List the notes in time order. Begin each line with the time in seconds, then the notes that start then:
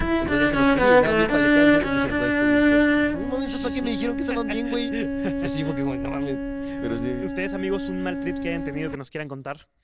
0.00 E4
0.28 D4
0.54 C#4
0.78 B3
1.06 A3
1.29 D4
1.83 C#4
2.09 D4
3.14 C#4